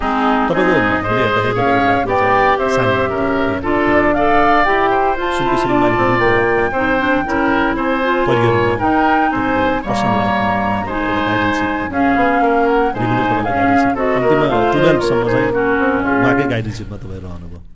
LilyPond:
<<
  \new Staff \with { instrumentName = "flute" } { \time 4/4 \tempo 4 = 116 gis'4 dis''2 f''4 | g''4 e''2 d''4 | f''4 g''4 a''2 | g''2. gis''4~ |
gis''4 g''4 gis''4 ais''4~ | ais''4 gis''2 f''4~ | f''8 fis''8 gis''4 f''4 dis''4 | f''8 dis''8 cis''8 c''8 ais'4 gis'4 | }
  \new Staff \with { instrumentName = "oboe" } { \time 4/4 dis'4 gis'4 c''4 cis''4 | d''4 c''4 ais'4 a'4 | d''4. c''4. d''4~ | d''4 c''4 ais'4 c''4 |
cis''4 ais'4 c''4 cis''4~ | cis''4 c''2 gis'4 | ais'4 c''4 gis'4 a'8 ais'8 | c''4 ais'8 gis'8 fis'4 f'4 | }
  \new Staff \with { instrumentName = "clarinet" } { \time 4/4 c'4 dis'4 gis'2 | g'2. f'4 | a'4 g'4 f'2~ | f'4 dis'8 d'8 e'4. f'8~ |
f'4 dis'2 ais4~ | ais4 dis'2 cis'4~ | cis'4 dis'4 cis'4 fis'4 | f'4. dis'8 cis'2 | }
  \new Staff \with { instrumentName = "bassoon" } { \time 4/4 gis4 c'4 gis4 cis'4 | b4 c'4 cis'4 d'4~ | d'4 e'4 f'8 e'8 d'8 c'8 | ais4 c'4 cis'4 c'4 |
ais4 dis'4 c'4 g4~ | g4 gis2 cis'8 b8 | ais4 gis4 cis'4 c'8 ais8 | a8 f8 ais4. c'8 cis'4 | }
>>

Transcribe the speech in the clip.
तपाईँको हामीले हेर्दाखेरि तपाईँको लाइफमा चाहिँ सानियामा तपाईँको अघि हामीले कुरा गऱ्यौँ होइन सुनकेश्वरी मालीको पनि प्रभाव काहीँ न काहीँ देखिन्छ। तपाईँको करियरमा तपाईँको पर्सनल लाइफमा उहाँले एउटा गाइडेन्सिप पनि होइन? रेगुलर तपाईँलाई गाइडेन्सिप कम्तीमा टुवेल्भसम्म चाहिँ उहाँकै गाइडेन्सिपमा तपाईँ रहनुभयो।